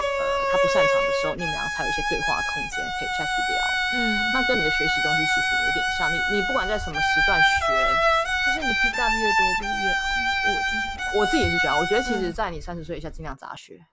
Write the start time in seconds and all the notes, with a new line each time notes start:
0.00 C#5
1.39 G#5
2.71 F#5
6.93 G5
7.60 E5
8.25 F#5
8.61 G5
8.93 A5
9.62 G5
10.98 F#5